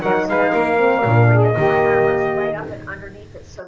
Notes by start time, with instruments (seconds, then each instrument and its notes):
0.00 double bass F#3, horn D#4, saxophone A#4, trumpet F#5
0.27 double bass G#3, saxophone B4, trumpet F5
0.50 double bass A#3, saxophone A#4
0.77 horn C4
1.04 double bass A#2, horn D4
1.31 saxophone G#4
1.42 trumpet D#5
1.54 double bass D#3, horn A#3, saxophone G4